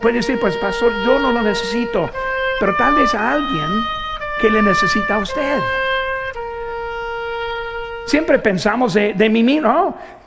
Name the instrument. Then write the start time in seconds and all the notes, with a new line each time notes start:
oboe
0.00 A#4
2.13 C5
2.64 D5
3.16 D#5
4.20 D5
5.28 C5
6.34 A#4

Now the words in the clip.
Puede decir, pues pastor, yo no lo necesito, pero tal vez a alguien que le necesita a usted. Siempre pensamos de, de mí mismo.